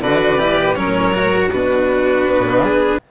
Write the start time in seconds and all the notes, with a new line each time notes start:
0.00 D3 F#4 B4 D5
0.37 E3 G4
0.74 F#3 C#4 A#4 C#5
1.13 F#4
1.48 B2 D4 F#4 B4
2.26 B3
2.63 G#4